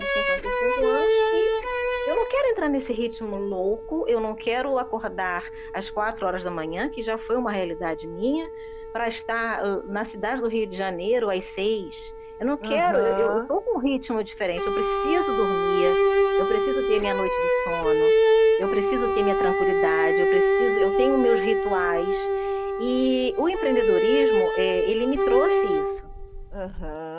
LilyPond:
\new Staff \with { instrumentName = "violin" } { \time 4/4 \tempo 4 = 74 cis''8 b'8 a'4 b'4 a'4~ | a'1~ | a'1~ | a'1~ |
a'2 g'2~ | g'4 b'4 a'4 g'4~ | g'1~ | g'4 a'2 g'4 | }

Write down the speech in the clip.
de 55 anos que eu não quero entrar nesse ritmo louco, eu não quero acordar às quatro horas da manhã, que já foi uma realidade minha, para estar na cidade do Rio de Janeiro às seis. Eu não quero, uhum. eu estou com um ritmo diferente, eu preciso dormir, eu preciso ter minha noite de sono eu preciso ter minha tranquilidade, eu preciso, eu tenho meus rituais. E o empreendedorismo, é, ele me trouxe isso. Uhum.